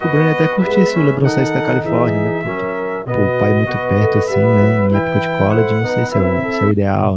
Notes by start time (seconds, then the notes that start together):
0.00 B3 F#4 B4 D#5
0.58 B3 E5
0.65 G#3
0.92 C#4
1.18 D#3 D#4 A4 F#5
1.82 E3 G#4 E5
2.44 F#3 C#4 A#4
3.05 B2 B3 F#4 D#5
3.66 B3 F#4 B4
3.98 A3
4.27 G3 B3 E5
4.60 F#3
4.89 E3 E4 G5
5.50 A3 C5 F#5
5.82 B3 D#4 B4
6.10 C4 E4 E5
6.42 A4